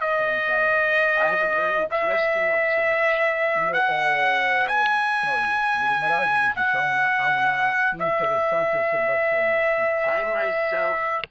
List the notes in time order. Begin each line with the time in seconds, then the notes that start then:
0.00 D#5
1.90 E5
3.73 F#5
4.67 G#5
6.55 F#5
7.99 E5